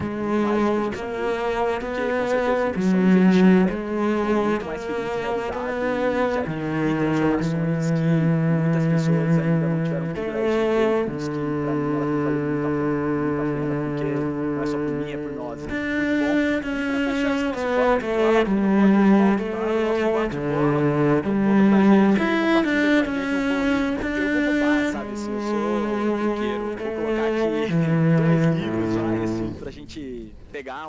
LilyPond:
\new Staff \with { instrumentName = "cello" } { \time 4/4 \tempo 4 = 65 gis4 ais4 b4 fis4 | gis4 ais4 b4 dis4 | e2. a4 | d1~ |
d4 d'4 cis'4 b8 a8 | g4 a4 d4 g4 | e'8 d'8 cis'4 d'4 gis4~ | gis4 a4 e4 a,4 | }